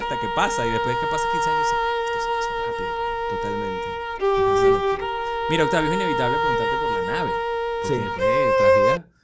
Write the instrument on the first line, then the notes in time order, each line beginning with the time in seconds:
violin
0.00 A#4
4.19 G4
4.99 A#4
8.19 C5